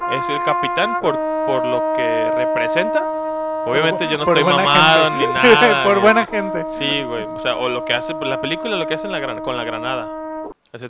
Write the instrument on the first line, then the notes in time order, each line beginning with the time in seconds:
trombone
0.00 F4
1.02 D#4
4.19 F4
6.28 D#4